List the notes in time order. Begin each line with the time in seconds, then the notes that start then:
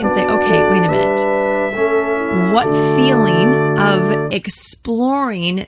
0.00 B3 D4 F#4 D5
0.45 A3
0.87 G3 B4 E5
1.74 A3 C#4 A4
2.16 E4
2.59 D3 A3 F#4 D5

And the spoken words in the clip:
and say, okay, wait a minute. What feeling of exploring